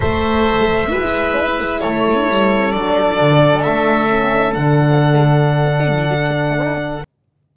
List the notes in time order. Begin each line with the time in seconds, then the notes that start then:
0.00 A3 A4 C5 E5
0.90 G#3 E4 B4
1.80 A3 A4 C#5
2.28 G3
2.71 F#3 D4 D5
3.19 D3
3.62 A3 E5
4.07 C#4
4.52 D3 D4 F#5